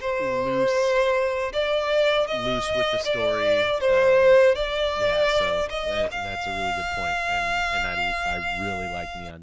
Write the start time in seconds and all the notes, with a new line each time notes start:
0.00 C5
1.52 D5
2.27 D#5
3.04 D5
3.80 C5
4.55 D5
5.69 D#5
6.11 F5